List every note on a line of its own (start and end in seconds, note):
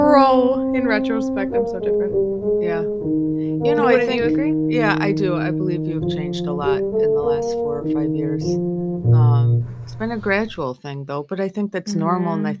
0.00 1.50 C4
1.51 1.79 A#3
1.79 2.09 G#3
2.12 2.40 G3
2.40 3.00 G#3
3.01 3.60 D#3
3.60 4.20 A#3
4.20 6.00 D#3
6.01 6.61 F3
6.63 6.91 G3
6.91 7.21 A3
7.22 7.81 A#3
7.81 8.41 D#3
8.43 9.03 F3
9.03 9.63 A#2